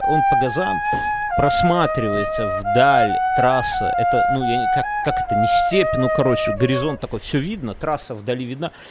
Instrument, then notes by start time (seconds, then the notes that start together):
flute
0.00 G5
0.43 G#5
1.30 F5
1.73 D#5
2.63 F5
3.07 F#5
3.50 G#5
3.72 F#5
3.93 F5
4.38 F#5
4.82 G#5
5.04 F#5
5.26 F5
5.71 D#5
6.56 C#5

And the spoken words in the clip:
Он по газам просматривается вдаль трасса. Это, ну, я не, как, как это, не степь, ну, короче, горизонт такой, все видно, трасса вдали видна,